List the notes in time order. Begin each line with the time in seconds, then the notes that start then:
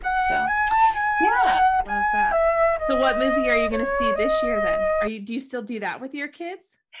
0.02 F#5
0.47 G#5
0.69 A5
0.93 G#5
1.36 F#5
1.87 G#5
2.31 E5
2.78 D#5
3.71 C#5
4.15 D#5